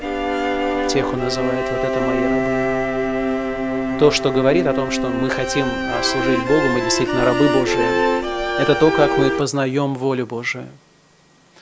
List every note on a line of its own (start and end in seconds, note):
0.00 1.18 B3
0.00 1.18 D4
0.00 5.90 G4
0.00 1.17 F5
1.17 2.35 C4
1.17 5.88 C4
1.17 5.28 E5
2.35 4.70 C3
4.70 5.88 C4
5.28 6.45 G5
5.89 6.18 E4
5.89 6.15 G4
5.89 7.07 C5
6.15 6.47 C4
6.15 6.44 E4
6.45 6.76 F4
6.45 8.82 F4
6.45 7.04 A5
6.78 7.04 E4
7.04 7.63 D4
7.04 7.65 D5
7.04 7.65 A#5
7.65 8.23 C4
7.65 8.22 A4
7.65 8.23 A5
8.22 9.41 A#3
8.22 8.80 D5
8.22 9.41 G5
8.82 9.41 E4
8.82 9.41 G4